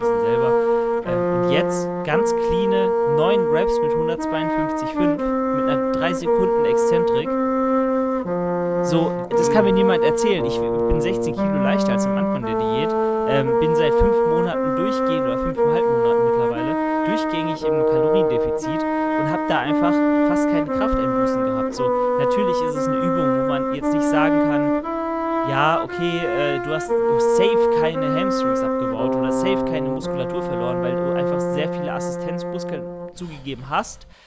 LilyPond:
\new Staff \with { instrumentName = "bassoon" } { \time 4/4 \tempo 4 = 58 ais4 f4 ais2 | dis'8. d'16 c'4 ais4 c'4 | f4 ais4 ais,4 g4 | a4 ais4 c'4 ais4 |
dis'4 dis4 dis'4 d'4 | c'4 b4 c'4 d'4 | e'4 f'4 ais4 c'4 | c4 f2. | }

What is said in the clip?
bisschen selber. Ähm, und jetzt ganz cleane 9 Raps mit 152,5 mit einer 3 Sekunden Exzentrik so, das kann mir niemand erzählen. Ich bin 16 Kilo leichter als am Anfang der Diät. Ähm, bin seit fünf Monaten durchgehend oder fünfeinhalb Monaten mittlerweile durchgängig im Kaloriendefizit und habe da einfach fast keine Krafteinbußen gehabt. So, natürlich ist es eine Übung, wo man jetzt nicht sagen kann, ja, okay, äh, du hast safe keine Hamstrings abgebaut oder safe keine Muskulatur verloren, weil du einfach sehr viele Assistenzmuskeln zugegeben hast,